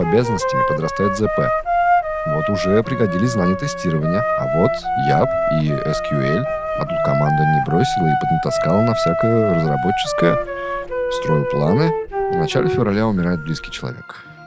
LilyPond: \new Staff \with { instrumentName = "flute" } { \time 4/4 \tempo 4 = 149 gis'8 ais'8 c''4 cis''4 dis''4 | f''4 dis''2 cis''4~ | cis''2 dis''4 e''4 | fis''4 e''4 dis''2~ |
dis''4 e''4 g''4 fis''4~ | fis''4 e''2. | fis''4 d''4 cis''4 b'4~ | b'4 a'4 g'4 fis'4 | }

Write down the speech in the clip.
обязанностями подрастает ЗП. Вот уже пригодились знания тестирования. А вот YAP и SQL. А тут команда не бросила и поднатаскала на всякое разработческое. Строю планы. В начале февраля умирает близкий человек.